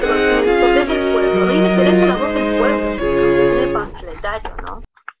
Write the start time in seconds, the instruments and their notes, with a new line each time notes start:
0.00 cello C4, viola D#4, violin G#4 F#5
0.45 cello C#4, viola F4, violin F5
0.85 viola F#4, violin A#4 D#5
1.32 cello F#3
1.74 viola F4
2.13 cello G#3, viola D#4, violin C5
2.97 cello C#3, viola F4, violin G#4 C#5